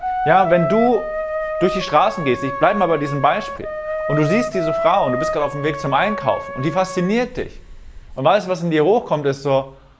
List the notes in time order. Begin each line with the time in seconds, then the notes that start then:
0.00 F#5
0.44 E5
0.90 D#5
1.79 C#5
3.61 D#5
4.52 E5
4.92 D#5
5.38 C#5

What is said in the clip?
Ja, wenn du durch die Straßen gehst, ich bleibe mal bei diesem Beispiel, und du siehst diese Frau und du bist gerade auf dem Weg zum Einkaufen und die fasziniert dich. Und weißt du, was in dir hochkommt, ist so,